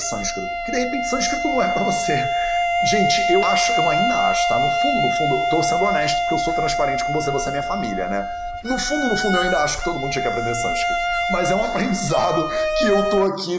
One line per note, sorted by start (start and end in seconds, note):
0.00 8.63 F5
8.63 9.78 F#5
9.80 12.09 F5
12.09 13.24 D#5